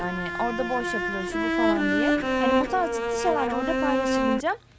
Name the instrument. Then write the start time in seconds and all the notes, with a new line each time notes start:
cello
0.00 F4
1.32 E4
1.76 D4
2.21 C4
2.65 A#3
3.51 C4